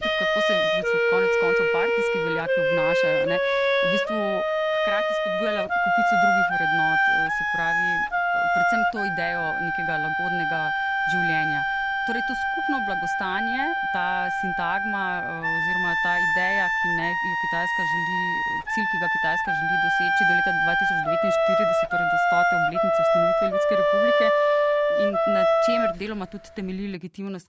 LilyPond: \new Staff \with { instrumentName = "clarinet" } { \time 4/4 \tempo 4 = 74 dis''4 ais'2 c''4 | cis''4 dis''2 f''4 | g''4 gis''4 f''4 g''4~ | g''1~ |
g''2. a''4~ | a''4 ais''2 a''4 | g''2 e''4 f''4 | e''4 d''2 e''4 | }